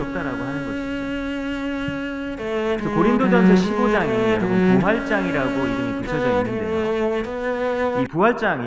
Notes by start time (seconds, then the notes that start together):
0.00 C#4
2.38 A3
2.79 G#3
3.22 F#3
3.63 G#3
4.01 A3
4.40 F#3
4.81 C#4
6.06 B3
6.45 A3
7.25 B3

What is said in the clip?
없다라고 하는 것이죠. 그래서 고린도전서 15장이 여러분 부활장이라고 이름이 붙여져 있는데요. 이 부활장,